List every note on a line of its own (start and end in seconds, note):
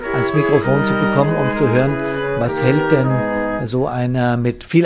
0.00 0.63 E4
0.00 0.33 G4
0.00 0.30 A#4
0.00 0.63 C#5
0.32 0.62 G#4
0.32 0.63 G#4
0.62 1.24 G3
0.62 1.85 D#4
0.62 1.21 A#4
0.62 1.23 D#5
1.21 1.82 G#3
1.21 2.42 G#4
1.21 1.54 B4
1.54 1.84 A#4
1.82 2.43 C#3
1.82 2.15 E4
1.82 2.44 B4
2.15 2.45 C#4
2.45 3.05 D#3
2.45 2.73 A#3
2.45 3.04 G4
2.45 3.07 A#4
2.73 2.88 B3
2.90 3.04 C#4
3.04 3.66 G#2
3.04 3.64 B3
3.04 3.64 D#4
3.04 3.69 G#4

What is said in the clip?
ans Mikrofon zu bekommen, um zu hören, was hält denn so einer mit viel